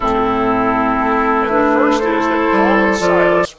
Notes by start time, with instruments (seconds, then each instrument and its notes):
0.00 bassoon A2, clarinet C4, oboe E4, flute A4
0.99 bassoon A3
1.50 clarinet D4, flute B4
1.98 clarinet E4, oboe A4, flute C5
2.51 bassoon G3
2.98 bassoon F3, clarinet F4, flute D5